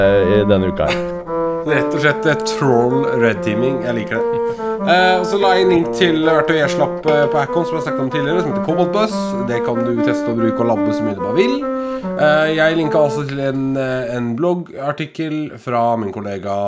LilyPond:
\new Staff \with { instrumentName = "bassoon" } { \time 4/4 \tempo 4 = 145 g2 f4 e4 | d4 a2 ais4 | f2 ais4 a8 g8 | a4 ais4 ais,4 dis4 |
f4 ais4 b4 c'8 b8 | a8 g8 f4 g4 ais8 c'8 | d'4 c'4 d'4 b4 | c'4 fis4 gis4 a4 | }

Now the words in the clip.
i denne uka. her. Rett og slett eh, troll red teaming. Jeg liker det. Eh, og så la jeg inn link til verktøyet jeg slapp eh, på Acon, som jeg snakket om tidligere, som heter Cobalt Bus. Det kan du teste og bruke og labbe så mye du bare vil. Eh, jeg linka også til en, eh, en bloggartikkel fra min kollega